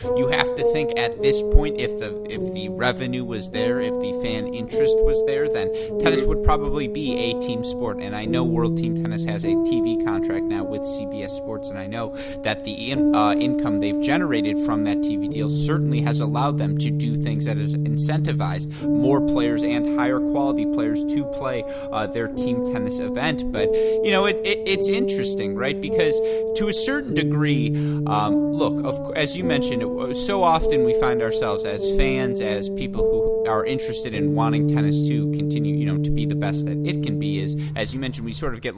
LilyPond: \new Staff \with { instrumentName = "tuba" } { \time 4/4 \tempo 4 = 51 b8 ais8 gis4 fis4 b4 | a4 gis4 b4 e4 | e'4 cis'2 d'4~ | d'4 d2. |
d'2 cis'4 b4 | a4 g4 a4 d4 | d'8 cis'8 b4 a4 g4 | a4 d2. | }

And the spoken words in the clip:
you have to think at this point if the if the revenue was there, if the fan interest was there, then tennis mm-hmm. would probably be a team sport. And I know World Team Tennis has a TV contract now with CBS Sports, and I know that the in, uh, income they've generated from that TV deal certainly has allowed them to do things that has incentivized more players and higher quality players to play uh, their team team tennis event. But you know, it, it it's interesting, right? Because to a certain degree, um, look, of, as you mentioned, it, so often we find ourselves as fans, as people who are interested in wanting tennis to continue, you know, to be the best that it can be. Is as you mentioned, we sort of get